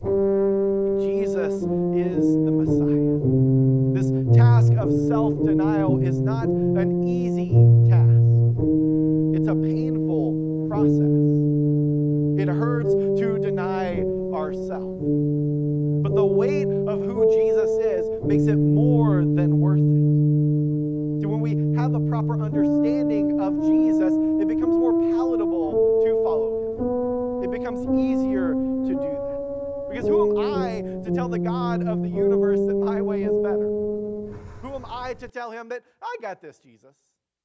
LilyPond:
\new Staff \with { instrumentName = "tuba" } { \time 4/4 \tempo 4 = 56 g4. f8 dis8 d8 c4 | ais,8 d8 dis8 c8 f4 ais,4 | dis2 d2 | g4 fis4 d4 g4 |
a4 d2.~ | d4 d'4 dis'4 e'4 | a4 b4 c'4 cis'4 | gis8 fis8 f4 g4 gis4 | }